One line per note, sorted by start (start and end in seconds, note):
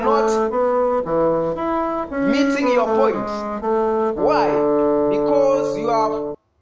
0.00 0.50 A3
0.50 1.02 B3
1.05 1.54 E3
1.54 2.06 E4
2.10 2.61 C#4
2.61 2.84 B3
2.84 3.10 A3
3.12 3.61 G#3
3.61 4.12 A3
4.15 6.35 D3